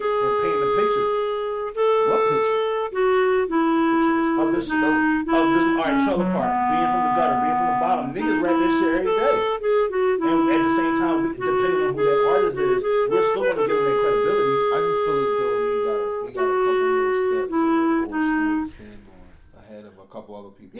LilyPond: \new Staff \with { instrumentName = "clarinet" } { \time 4/4 \tempo 4 = 103 gis'2. a'4~ | a'4 fis'4 e'2 | dis'4 e'4 cis'8 fis8 b4~ | b2 dis'8 e'4 a'8~ |
a'8 gis'8 fis'8 e'2 fis'8~ | fis'8 gis'4 fis'8 gis'8 a'8 b'16 a'16 gis'8~ | gis'1 | fis'2 e'4 dis'4 | }